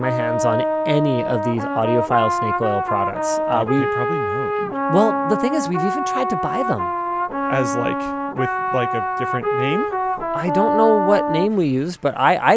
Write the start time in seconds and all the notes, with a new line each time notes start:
0.00 D#4
1.58 C#4
1.82 D#4
2.11 F4
2.62 F#4
2.87 F4
3.13 D#4
3.67 G#4
4.71 C#4
5.73 F#4
6.78 F4
7.31 C#4
8.37 F#4
9.42 G#4
9.91 F#4
10.20 E4
10.45 D4